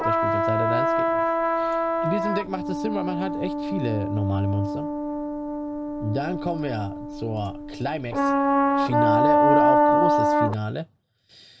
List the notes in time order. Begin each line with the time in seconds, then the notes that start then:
0.00 E4
2.43 D4
8.13 C#4
8.89 D4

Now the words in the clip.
der Spielfeldseite deines Gegners. In diesem Deck macht es Sinn, weil man hat echt viele normale Monster. Dann kommen wir zur Climax-Finale oder auch großes Finale.